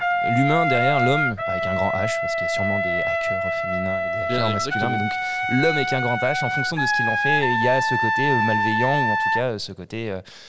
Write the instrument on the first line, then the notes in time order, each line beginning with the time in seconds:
trumpet
0.00 F5
1.37 E5
4.69 F#5
6.75 G#5
7.40 A5